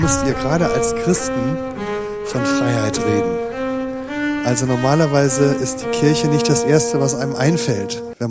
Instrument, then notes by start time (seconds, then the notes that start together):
double bass
0.01 C#4
0.32 C4
0.57 A#3
1.18 C4
1.76 G#3
2.35 C#4
2.94 A#3
3.52 C4
4.08 D4
4.67 D#4
5.26 C4
5.81 A#3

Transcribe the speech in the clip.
müsst ihr gerade als Christen von Freiheit reden? Also normalerweise ist die Kirche nicht das Erste, was einem einfällt, wenn